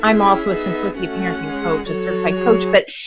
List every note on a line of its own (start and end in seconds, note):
0.00 0.48 C#4
0.00 0.47 E4
0.00 0.96 G#4
0.00 0.92 E5
0.49 0.94 B3
0.49 0.92 D#4
0.92 1.39 A3
0.92 1.85 C#4
0.92 1.42 F#4
0.92 1.85 F#5
1.39 1.85 G#3
1.39 1.86 G#4
1.85 2.78 F#3
1.85 2.78 F#4
1.85 2.32 A4
1.85 2.77 C#5
2.35 2.78 G#4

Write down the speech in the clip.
I'm also a simplicity parenting coach a certified coach but